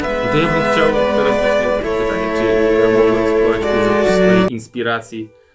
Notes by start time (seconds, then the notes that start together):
0.00 B3 B4 E5
0.06 G#3
0.92 D5
1.82 A3 E4 A4 C#5
3.60 G#3 F#4 D5
4.08 F#3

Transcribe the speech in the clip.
No to ja bym chciał teraz właśnie pytanie, czy ja mógłbym spróbować użyć swojej inspiracji